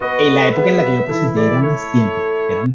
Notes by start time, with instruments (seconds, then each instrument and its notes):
0.00 tuba B3, trombone F#4, horn B4, trumpet D#5
0.27 tuba A3
0.51 tuba G#3, trombone B3, trumpet E5
0.80 tuba F#3
1.06 tuba E3, trombone E4, horn A4
1.35 horn G#4, trumpet D5
1.59 tuba A3, horn A4, trumpet C#5